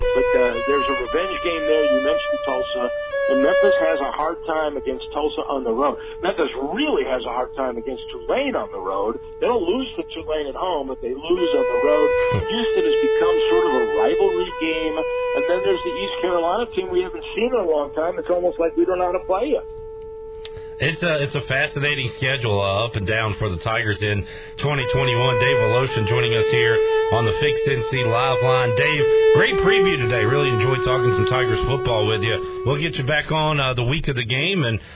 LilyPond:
\new Staff \with { instrumentName = "violin" } { \time 4/4 \tempo 4 = 58 b'8 cis''8 d''2 cis''4 | a'1~ | a'2. b'4 | a'2 b'2 |
a'1~ | a'1 | b'4 a'2 b'4 | a'8 g'8 fis'2. | }